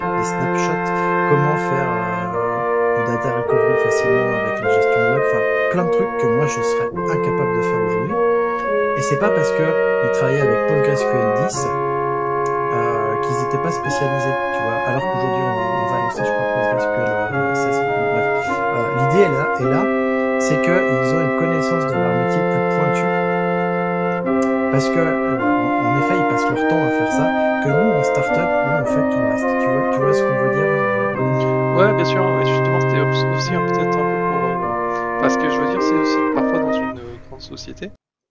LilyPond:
<<
  \new Staff \with { instrumentName = "trumpet" } { \time 4/4 \tempo 4 = 52 c''2 d''4 dis''4 | f''8 dis''8 cis''4 c''4 cis''4 | dis''2 cis''2 | gis''4 ais''4 gis''8 fis''8 f''4~ |
f''4 e''2 f''4~ | f''4 e''4 f''4 g''4 | f''4 dis''4 d''4 c''4~ | c''2 d''4 c''8 d''16 dis''16 | }
  \new Staff \with { instrumentName = "horn" } { \time 4/4 a'2 ais'2 | c''4 ais'4 a'4 ais'8 cis''8~ | cis''4 c''4 gis'2 | cis''2 c''4 gis'4 |
ais'4 c''2.~ | c''2~ c''8 ais'4 dis''8 | c''8 d''4 c''4 b'8 g'4~ | g'4 a'4 ais'2 | }
  \new Staff \with { instrumentName = "trombone" } { \time 4/4 f'2. g'4 | f'1 | ais'4 gis'8 fis'8 f'2~ | f'4 fis'8 f'8 dis'4 cis'8 dis'8 |
f'4 g'2 a'4~ | a'4 g'4 f'4 dis'4~ | dis'8 d'8 dis'8 f'8 g'4 dis'4~ | dis'4 f'2 g'8 dis'8 | }
  \new Staff \with { instrumentName = "tuba" } { \time 4/4 f2 ais4 a8 g8 | a4 ais4 f4 ais8 gis8 | fis4 gis4 cis2 | cis'4 fis4 gis4 cis4 |
cis'4 c'2 f4~ | f4 c'4 d'4 dis'8 c'8 | a8 b8 c'4 g4 c4~ | c4 f4 ais8 c'8 dis'8 c'8 | }
>>